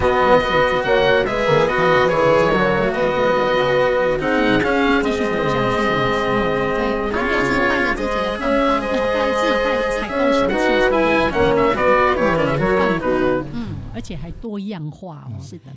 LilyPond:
<<
  \new Staff \with { instrumentName = "oboe" } { \time 4/4 \tempo 4 = 143 dis''2 fis''4 e''4 | dis''4 cis''2 dis''4~ | dis''2 fis''4 f''4 | dis''1~ |
dis''4 cis''2 dis''4 | e''4 dis''2. | e''4 fis''4 gis''4 fis''8 e''8 | d''4 cis''8 d''16 e''16 cis''4 b'4 | }
  \new Staff \with { instrumentName = "horn" } { \time 4/4 fis'4 b'4 cis''4 b'4~ | b'2 ais'4 b'4~ | b'2 gis'2~ | gis'1~ |
gis'2. c''4 | cis''4 c''2. | cis''4 b'2 cis''4 | b'4. ais'16 gis'16 ais'4 fis'4 | }
  \new Staff \with { instrumentName = "cello" } { \time 4/4 b4 fis'2 gis'4 | fis'4 gis'4 fis'2~ | fis'2 dis'4 cis'4 | c'1~ |
c'4 f'2 gis'4~ | gis'1~ | gis'4 fis'4 e'4 cis'4 | fis'4 g'8 cis'8 fis'8 e'8 dis'4 | }
  \new Staff \with { instrumentName = "bassoon" } { \time 4/4 b,4 b4 ais4 gis8 ais8 | b4 e4 fis4 b4~ | b2 c'4 cis'4 | gis1~ |
gis4 cis2 gis4 | cis'4 gis2. | cis'4 dis'4 e'4 ais4 | b4 e4 fis4 b,4 | }
>>